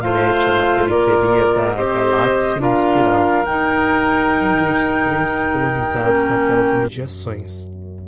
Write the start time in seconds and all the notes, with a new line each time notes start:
0.00 A3 F4 C5 F5
0.88 A#3 A#4 D5
1.75 C4 G4 C5 D#5
2.58 D4 F4 A#4 F5
3.45 D#4 G5
6.03 A#3 C#4